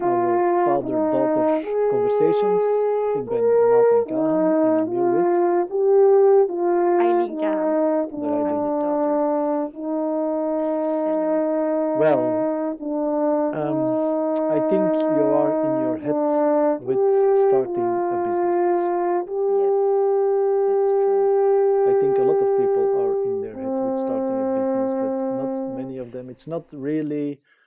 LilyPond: \new Staff \with { instrumentName = "horn" } { \time 4/4 \tempo 4 = 74 f'4 dis'4 gis'2 | ais'4 dis'4 f'4 g'4 | f'4 dis'4 d'2 | dis'2.~ dis'8. d'16~ |
d'8. dis'2. d'16~ | d'8. g'4 f'2 g'16~ | g'1~ | g'4 c'2. | }